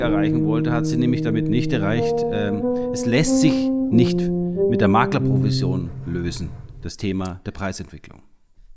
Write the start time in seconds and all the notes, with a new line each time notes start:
0.00 D#3
1.95 A#3
2.60 B3
3.25 C4
3.91 F3
4.55 G3
5.17 C3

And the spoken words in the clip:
erreichen wollte, hat sie nämlich damit nicht erreicht. Ähm, es lässt sich nicht mit der Maklerprovision lösen, das Thema der Preisentwicklung.